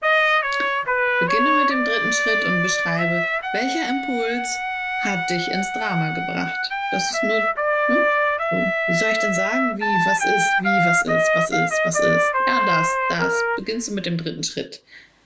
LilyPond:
\new Staff \with { instrumentName = "trumpet" } { \time 4/4 \tempo 4 = 141 dis''4 cis''4 b'4 cis''4 | d''2. e''4 | fis''1~ | fis''2.~ fis''8. g''16~ |
g''8. e''4 d''2 e''16~ | e''2. a''4 | g''4 f''4 dis''4 f''8 dis''8 | d''4 c''2 ais'4 | }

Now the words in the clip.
Beginne mit dem dritten Schritt und beschreibe, welcher Impuls hat dich ins Drama gebracht. Das ist nur, ne? So, wie soll ich denn sagen, wie, was ist, wie, was ist, was ist, was ist? Ja, das, das. Beginnst du mit dem dritten Schritt.